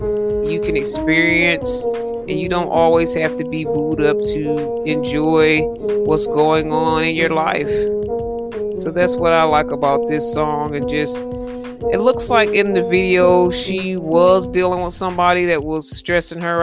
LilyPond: \new Staff \with { instrumentName = "tuba" } { \time 4/4 \tempo 4 = 132 gis2 dis'4 cis'8 b8 | ais4 fis4 b2 | ais8. gis4 ais4 b4~ b16~ | b16 ais8 gis4 ais4 b4 fis16~ |
fis8. gis4 ais4 gis8 fis8 b16~ | b4.~ b16 ais2 b16~ | b2 ais4 gis4 | ais4 b4 fis4 b4 | }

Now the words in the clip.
you can experience. And you don't always have to be booed up to enjoy what's going on in your life. So that's what I like about this song and just it looks like in the video she was dealing with somebody that was stressing her